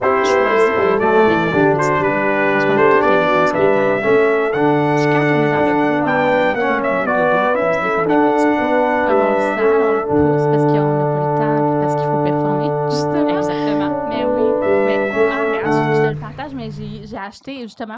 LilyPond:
<<
  \new Staff \with { instrumentName = "trumpet" } { \time 4/4 \tempo 4 = 119 c''2 d''4. c''8 | b'4. c''8 d''4 e''4~ | e''4 fis''2. | g''4 fis''8 e''8 d''4 e''4 |
fis''2 e''2 | fis''1~ | fis''1~ | fis''4 e''2 fis''4 | }
  \new Staff \with { instrumentName = "horn" } { \time 4/4 g'4 a'2 g'8 fis'8 | g'2~ g'8 fis'8 b'4 | a'1 | b'4 cis''4 b'4. a'8~ |
a'4 b'2 a'4~ | a'1~ | a'1 | b'2 a'2 | }
  \new Staff \with { instrumentName = "trombone" } { \time 4/4 e'2 a4 d'4~ | d'1 | cis'4 d'2.~ | d'4 cis'4 fis'4 e'4 |
d'2. cis'4 | d'1~ | d'1~ | d'2 cis'4 a4 | }
  \new Staff \with { instrumentName = "tuba" } { \time 4/4 c'8 b8 a8 g8 fis8 e8 d4 | g4. a8 b4 g4 | a4 d2 d'4 | b4 ais4 b4 cis'4 |
d'4 b4 g4 a4 | d1~ | d2 d'4. cis'8 | b8 a8 g4 a4 d4 | }
>>